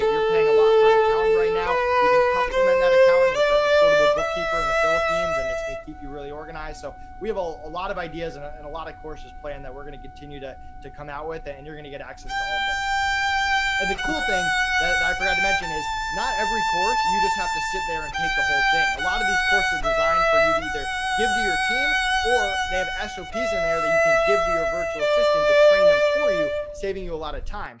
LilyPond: \new Staff \with { instrumentName = "violin" } { \time 4/4 \tempo 4 = 72 a'2 b'4 c''4 | d''4 e''2 fis''4~ | fis''1~ | fis''2~ fis''8. g''4~ g''16~ |
g''8. fis''4. g''8 a''4~ a''16~ | a''4.~ a''16 g''4 fis''4 e''16~ | e''8. fis''2.~ fis''16 | e''2 d''2 | }